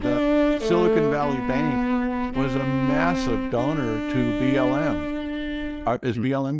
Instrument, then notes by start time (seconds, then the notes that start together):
viola
0.02 D4
0.60 A3
1.21 B3
2.33 C4
3.57 D4